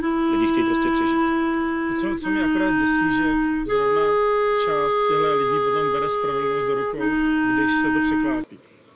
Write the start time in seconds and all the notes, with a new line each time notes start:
0.00 E4
2.21 D#4
3.66 G#4
6.97 D#4